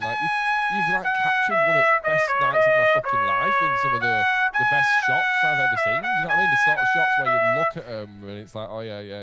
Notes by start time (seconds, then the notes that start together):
0.00 G#5
1.03 F#5
1.50 E5
2.03 D#5
2.27 C#5
2.52 D#5
3.04 C#5
4.00 F#5
4.52 G#5
5.02 F#5
5.75 E5
6.02 F#5
6.28 G#5
6.76 F#5
7.25 E5